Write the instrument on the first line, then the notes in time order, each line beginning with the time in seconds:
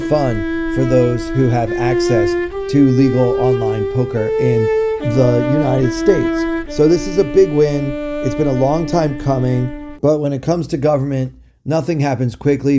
viola
0.00 E4
1.67 F4
2.51 G4
4.17 A4
5.00 D4
5.81 E4
6.66 D4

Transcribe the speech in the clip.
fun for those who have access to legal online poker in the United States. So this is a big win. It's been a long time coming, but when it comes to government, nothing happens quickly.